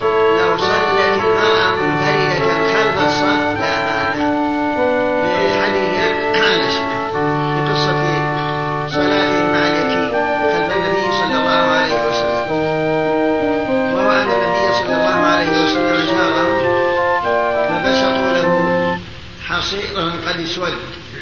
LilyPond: <<
  \new Staff \with { instrumentName = "trumpet" } { \time 4/4 \tempo 4 = 101 cis''4 d''4 cis''4 d''4 | e''4 fis''4 g''4 fis''4~ | fis''4 e''2. | d''2. fis''4~ |
fis''4 g''4 ais''4 a''4 | g''2.~ g''8 gis''8 | ais''4 gis''4 g''8 f''8 ais''4 | a''4 g''2 a''4 | }
  \new Staff \with { instrumentName = "horn" } { \time 4/4 a'1~ | a'1 | b'2 a'2~ | a'2. d''4~ |
d''2. c''4 | d''4 ais'2 c''4 | d''4 dis''4 ais'8 c''8 cis''8 c''8~ | c''4 d''4 c''2 | }
  \new Staff \with { instrumentName = "trombone" } { \time 4/4 e'4 fis'4 e'4 fis'4 | cis'4 d'4 e'4 d'4~ | d'2. cis'4 | fis'2. a'4~ |
a'4 d'4 g'8 f'8 dis'4 | f'4 dis'2. | f'4 dis'8 f'8 g'2~ | g'8 f'4 e'16 d'16 e'4 c'4 | }
  \new Staff \with { instrumentName = "tuba" } { \time 4/4 a4 fis8 g8 a4 d4 | a4 d'4 cis'4 d'4 | b4 g4 a2 | d2. d'4~ |
d'8 c'8 ais8 a8 g4 c'4 | ais4 dis4 dis'8 d'8 c'4 | ais4 c'8 d'8 dis'4 e'4 | f'4 ais4 c'4 f4 | }
>>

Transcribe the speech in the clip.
لو صلت المرأة منفردة خلف الصف لا مانع. لحديث أنس في قصة صلاته مع اليتيم خلف النبي صلى الله عليه وسلم. وهو أن النبي صلى الله عليه وسلم زارهم فبسطوا له حصيرا قد اسود